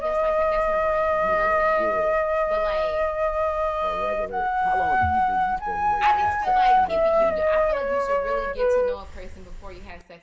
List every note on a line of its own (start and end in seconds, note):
0.00 4.29 D#5
4.30 5.58 F#5
5.59 6.43 G#5
6.43 6.86 F#5
6.88 7.30 E5
7.30 7.72 D#5
7.72 8.56 C#5
8.56 8.98 B4